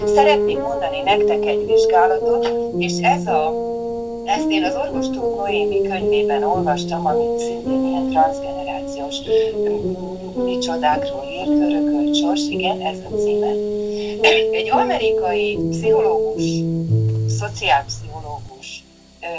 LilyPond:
\new Staff \with { instrumentName = "tuba" } { \time 4/4 \tempo 4 = 110 gis4 cis'4 gis4 a4 | ais4 f4 ais2 | dis'8 cis'8 c'8 ais8 gis8 g8 gis4 | f4 ais4 c'4 cis'4~ |
cis'4 a8 gis8 fis4 b4 | cis'4 d'2 fis4 | gis2 a4 b8 a8 | gis8 e8 a4 e4 a,4 | }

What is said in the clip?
Szeretnék mondani nektek egy vizsgálatot, és ez a, ezt én az orvos Noémi könyvében olvastam, amit szintén ilyen transgenerációs micsodákról írt, örökölt sors, igen, ez a címe. Egy amerikai pszichológus, szociálpszichológus